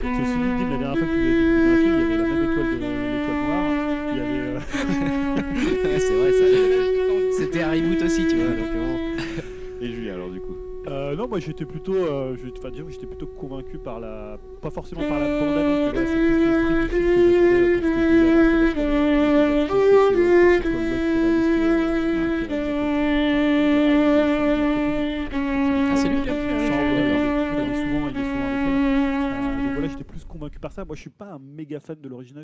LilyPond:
\new Staff \with { instrumentName = "viola" } { \time 4/4 \tempo 4 = 64 b4 e'2 d'4~ | d'4 cis'4 fis'2 | e'2 fis'2~ | fis'1 |
d'4 e'4 f'4 e'4 | d'4 g'8 f'8 e'2 | d'2. cis'4 | d'2 cis'2 | }